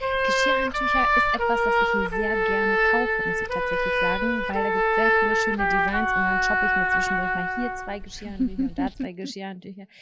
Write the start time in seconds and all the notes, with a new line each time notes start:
0.00 C5
0.73 D5
1.39 A#4
2.11 A4
3.49 B4
4.53 A4
5.58 G4
5.91 F#4